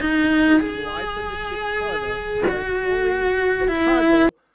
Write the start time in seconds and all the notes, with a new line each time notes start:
0.00 D#4
0.60 G#4
2.48 F#4
3.68 E4